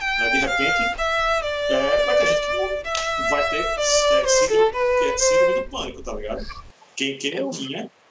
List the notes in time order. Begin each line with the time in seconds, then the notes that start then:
0.00 G5
0.46 F5
0.97 E5
1.42 D5
2.84 E5
3.77 D5
4.24 C5
4.49 A4
4.73 B4
5.19 C5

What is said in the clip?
né? de repente é, vai ter gente que não vai ter é, síndrome que é síndrome do pânico, tá ligado? Quem, quem não tinha,